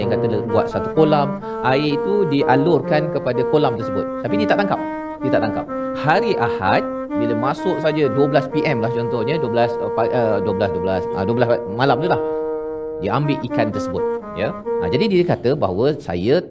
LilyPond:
\new Staff \with { instrumentName = "bassoon" } { \time 4/4 \tempo 4 = 127 ais,4 ais8 a8 g4 a4 | ais4 dis4 f4 ais4 | c'4 d'4 dis'4 d'4 | c'4 ais4 c'4 d'4 |
dis'4 c'4 ais2~ | ais1~ | ais4 dis2. | dis'8 d'8 c'8 ais8 gis4 ais4 | }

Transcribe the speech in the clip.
yang kata hmm. buat satu kolam. Air itu dialurkan kepada kolam tersebut. Tapi dia tak tangkap. Dia tak tangkap. Hari Ahad bila masuk saja 12 PM lah contohnya 12 uh, pa- uh, 12 12 uh, 12 malam tu lah dia ambil ikan tersebut ya ha, jadi dia kata bahawa saya